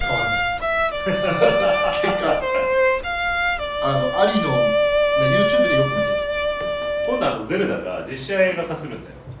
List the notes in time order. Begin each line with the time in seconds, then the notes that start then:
0.00 F5
0.61 E5
0.91 D5
2.40 C5
3.03 F5
3.58 D5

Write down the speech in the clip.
ー買わなかったけど結果あのアリの まあ YouTube でよく見てた。今度あのゼルダが実写映画化するんだよ。